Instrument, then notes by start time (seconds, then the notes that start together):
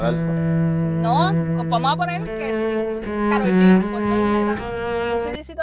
cello
0.00 E3
2.26 A3
3.05 G#3
3.43 F#3
3.81 G#3
4.58 A#3